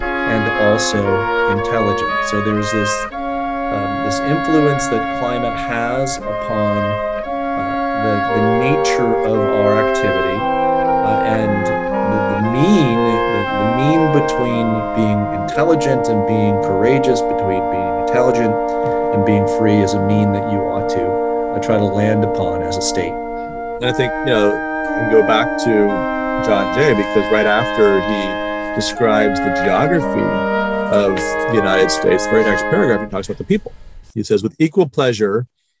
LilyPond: <<
  \new Staff \with { instrumentName = "flute" } { \time 4/4 \tempo 4 = 58 cis''2 dis''4 f''4~ | f''2 dis''4 f''4~ | f''4 e''4 g''4 gis''4~ | gis''4 g''4 f''2~ |
f''1~ | f''2. g''4~ | g''2 gis''2 | f''4 dis''4 cis''4 c''4 | }
  \new Staff \with { instrumentName = "oboe" } { \time 4/4 gis'4 ais'8 cis''4 c''8 cis''4~ | cis''2 c''4 cis''4~ | cis''4 c''4. ais'8 gis'8 ais'8 | c''2. ais'4~ |
ais'1~ | ais'1~ | ais'4 c''2. | gis'4 ais'4 gis'8 g'8 gis'4 | }
  \new Staff \with { instrumentName = "horn" } { \time 4/4 f'2 gis'2~ | gis'1 | g'2 c'2 | f'4 dis'2 d'4~ |
d'1~ | d'2. dis'4~ | dis'1 | cis'4. ais8 dis'2 | }
  \new Staff \with { instrumentName = "bassoon" } { \time 4/4 cis'8 c'8 ais4 gis4 cis'4~ | cis'2 gis4 cis'4 | ais4 c'4 e4 f8 g8 | gis8 ais8 c'8 ais8 gis4 ais4~ |
ais1~ | ais2. dis'4 | d'4 c'4 gis2 | cis'4 g4 dis4 gis4 | }
>>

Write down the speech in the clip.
and also intelligent. So there's this um, this influence that climate has upon uh, the the nature of our activity, uh, and the, the mean the, the mean between being intelligent and being courageous between being intelligent and being free is a mean that you ought to uh, try to land upon as a state. And i think you know and go back to john jay because right after he describes the geography of the united states the very next paragraph he talks about the people. He says with equal pleasure